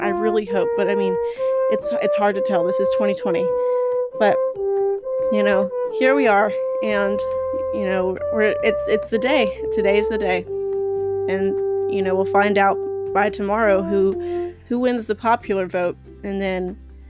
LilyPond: \new Staff \with { instrumentName = "horn" } { \time 4/4 \tempo 4 = 132 f'4 ais'2 c''4 | d''4 c''2 b'4~ | b'4 c''4 g'4 c''4~ | c''8 b'8 a'4 c''2~ |
c''2 d''2 | c''4 a'2 g'4~ | g'1~ | g'2 e'4 f'4 | }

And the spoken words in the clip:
I really hope, but I mean, it's it's hard to tell. This is 2020. But you know, here we are and you know, we're it's it's the day. Today's the day. And you know, we'll find out by tomorrow who who wins the popular vote and then